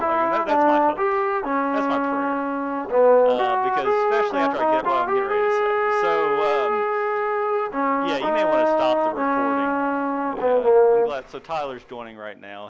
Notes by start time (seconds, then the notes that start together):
0.00 E4
0.47 D4
0.97 G4
1.43 C#4
2.90 B3
3.38 F#4
3.84 G#4
4.31 C#4
4.59 D#4
4.84 F4
5.07 G4
5.29 G#4
7.72 C#4
8.22 D#4
9.15 C#4
10.40 B3
10.62 A#3